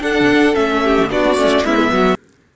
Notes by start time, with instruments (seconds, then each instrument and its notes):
0.00 viola D4, cello D4, violin A4 F#5
0.53 cello A3, viola C#4, violin E5
0.83 violin G4
1.10 cello B3, viola D4, violin F#4 D5
1.36 cello A3, viola C#4
1.64 cello G#3, viola B3, violin E4 E5
1.92 cello F#3, violin F#4